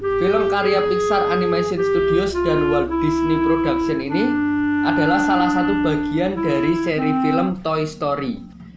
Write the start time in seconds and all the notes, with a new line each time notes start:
0.00 G4
0.58 G#4
1.75 G4
2.31 F4
2.87 E4
4.07 D4
6.33 E4
6.94 C4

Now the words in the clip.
Film karya Pixar Animation Studios dan Walt Disney Production ini adalah salah satu bagian dari seri film Toy Story.